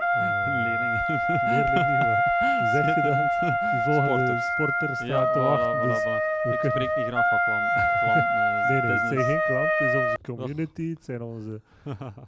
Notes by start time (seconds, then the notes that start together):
0.00 F5
5.11 D#5
7.14 F5
9.15 D#5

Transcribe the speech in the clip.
eh, leerlingen. Leerling niet, maar zeg je dat? Uw volgende Sporters. sporter staat Ja, te voilà, wachten. voilà, dus voilà. we Ik kunnen- spreek niet graag van klant, klanten. eh, Nee, nee, het zijn geen klant, het is onze community, het zijn onze...